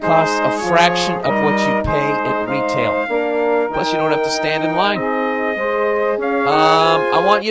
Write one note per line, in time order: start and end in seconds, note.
0.00 0.63 G#3
0.00 0.60 D#4
0.00 1.24 G#4
0.00 0.57 C5
0.57 1.25 F3
0.57 1.22 F4
0.57 1.19 C#5
1.22 1.84 G3
1.22 3.08 D#4
1.22 1.84 A#4
1.22 1.84 D#5
1.84 3.07 G#3
1.84 2.46 G#4
1.84 2.47 C5
2.46 3.08 C5
2.46 3.70 F5
3.08 3.68 A#3
3.08 3.70 D4
3.08 4.95 A#4
3.68 4.30 D#3
3.68 5.57 D#4
3.68 4.94 G5
4.33 4.93 D#4
4.93 5.55 C4
4.93 5.56 G#4
4.93 6.18 D#5
5.56 6.17 G#3
5.56 7.42 G#4
5.56 6.18 C5
6.17 6.48 C#4
6.17 6.79 C#5
6.17 6.50 F5
6.49 6.80 D#4
6.49 6.79 F#5
6.79 7.42 F4
6.79 7.42 C5
6.79 7.41 G#5